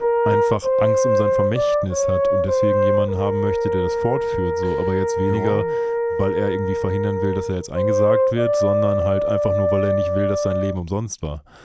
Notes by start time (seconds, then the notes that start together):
0.00 A#4
0.62 C5
1.54 D5
1.89 C#5
2.47 C5
3.08 A#4
7.73 C5
8.36 D5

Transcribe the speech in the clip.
einfach Angst um sein Vermächtnis hat und deswegen jemanden haben möchte, der das fortführt. So, aber jetzt weniger, weil er irgendwie verhindern will, dass er jetzt eingesagt wird, sondern halt einfach nur, weil er nicht will, dass sein Leben umsonst war.